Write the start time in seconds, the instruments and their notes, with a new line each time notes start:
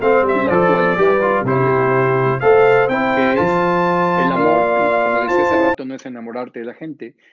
0.00 tuba A3, trombone C4, horn C5, trumpet F5
0.22 tuba G3
0.28 trumpet E5
0.48 tuba F3, trombone A4, trumpet D5
0.96 tuba G3, trombone G4, horn B4
1.21 trombone F4
1.43 tuba C3, trombone E4, horn G4, trumpet C5
2.40 tuba A3, trombone A4, horn C5, trumpet F5
2.88 tuba C4, trombone E4, trumpet G5
3.35 tuba F3, trombone F4, trumpet A5
4.34 tuba A#3, horn D5, trumpet F5
5.27 tuba F4, horn C5, trumpet A5
5.50 tuba E4